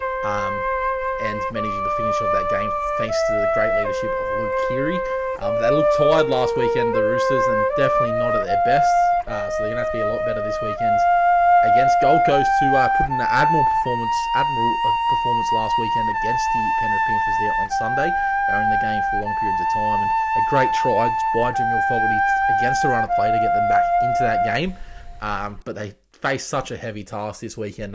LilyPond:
\new Staff \with { instrumentName = "flute" } { \time 4/4 \tempo 4 = 78 c''2 d''2 | e''4 c''2 d''4 | ais'4 c''4 d''8 dis''8 f''4 | dis''2 f''2 |
g''4 a''4 ais''2~ | ais''4 a''2 g''4~ | g''4 a''2. | g''2 f''2 | }